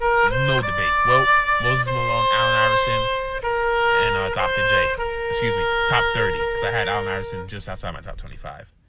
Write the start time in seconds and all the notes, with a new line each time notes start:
0.00 A#4
0.30 C5
0.61 D5
1.86 C5
3.42 A#4
4.38 C5
4.98 A#4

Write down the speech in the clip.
No debate. Well, Moses Malone, Allen Iverson, and uh, Dr. J. Excuse me, top 30, because I had Allen Iverson just outside my top 25.